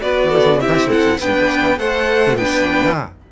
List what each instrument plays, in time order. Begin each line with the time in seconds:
0.00 cello B3, viola F#4, violin B4 D5
0.28 violin A4
0.60 cello C4, viola E4, violin G4 E5
0.88 violin A4 F#5
1.19 cello B3, viola D4, violin B4 G5
1.77 cello A3, viola A4, violin C5 F#5
2.36 cello B3, viola D4, violin B4 G5